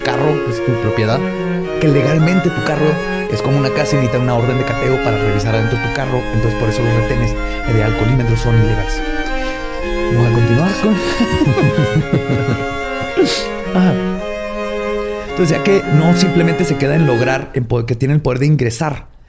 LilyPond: <<
  \new Staff \with { instrumentName = "violin" } { \time 4/4 \tempo 4 = 110 cis''2. dis''4 | f''8 fis''8 gis''4 dis''2 | f''2 g''4 gis''4~ | gis''4. f''4. g''4~ |
g''2 gis''2 | ais''4 gis''8 fis''8 f''2~ | f''4 dis''2. | f''2. gis''4 | }
  \new Staff \with { instrumentName = "violin" } { \time 4/4 gis'4 ais'2~ ais'8 c''8 | cis''2 c''2 | cis''4 gis'4 ais'4 c''4~ | c''2 ais'2~ |
ais'4 c''2 cis''4~ | cis''4 c''4 cis''2~ | cis''2 c''2 | cis''4 gis'2. | }
  \new Staff \with { instrumentName = "viola" } { \time 4/4 f'2 fis'2 | gis'1~ | gis'4 cis'2 dis'4~ | dis'2 d'4 dis'4~ |
dis'2 f'4. dis'8 | f'8 fis'8 gis'2. | ais'2 gis'2~ | gis'4 cis'2 f'4 | }
  \new Staff \with { instrumentName = "cello" } { \time 4/4 cis'4 ais4 fis8 f8 dis4 | cis8 dis8 f8 fis8 gis2 | cis4 cis'8 c'8 ais4 gis4~ | gis2 ais4 dis4 |
dis'8 d'8 c'8 ais8 gis4 cis'8 c'8 | cis'8 dis'8 gis4 cis'4. c'8 | ais8 gis8 fis4 gis2 | cis4 f4 cis4 cis'4 | }
>>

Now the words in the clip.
carro, que es tu propiedad. Que legalmente tu carro es como una casa y necesita una orden de cateo para revisar adentro de tu carro. Entonces, por eso los retenes de alcoholímetros son ilegales. Voy a continuar con. Ajá. Entonces, ya que no simplemente se queda en lograr, en que tienen el poder de ingresar